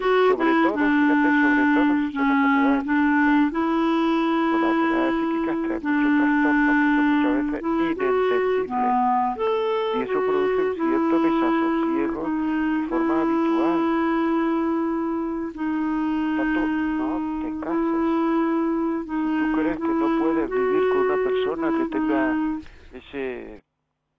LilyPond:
\new Staff \with { instrumentName = "clarinet" } { \time 4/4 \tempo 4 = 85 fis'8 e'8 d'2 cis'4 | d'4 e'2.~ | e'16 d'2~ d'8 e'8 fis'8.~ | fis'16 b4 a'4 fis'4 e'8.~ |
e'4~ e'16 dis'4 e'4.~ e'16~ | e'2 dis'2~ | dis'4 e'2 dis'4 | e'4 fis'4. e'8 dis'4 | }